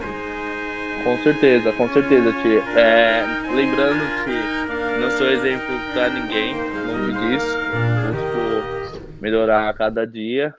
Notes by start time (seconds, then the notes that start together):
0.00 G#3 D#4 C5 G#5
1.82 C#4 F4 C#5
2.65 D4 A#4
3.06 D#4 G5
3.43 C4 C5 G#5
3.86 D4 F4 A#4
4.26 D#4 G5
4.67 A#3 D4 F5
5.48 D#4 G5
5.88 D4
6.30 C4 C5
6.49 A#3
6.72 G#3 F5
6.92 G3 A#4 D#5
7.10 G#3 C5 F5
7.30 A#3 A#4
7.71 A#2 D4
7.95 G#4
8.12 D#3 A#3 G4 D#5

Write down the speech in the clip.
Com certeza, com certeza, tia. É, lembrando que não sou exemplo para ninguém, longe disso. Busco melhorar a cada dia.